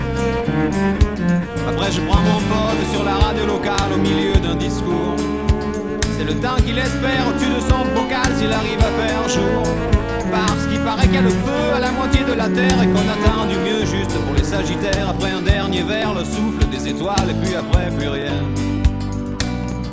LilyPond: \new Staff \with { instrumentName = "cello" } { \time 4/4 \tempo 4 = 126 ais4 dis8 g8 gis8 f8 ais4 | dis8 f8 g8 dis8 ais2 | dis4 gis2.~ | gis2 cis'2 |
c'4 cis'4 ais4 b4~ | b8 ais16 gis16 ais8 fis8 cis'4 fis4 | b4 cis'4 fis4. gis8 | ais4 ais,4 dis2 | }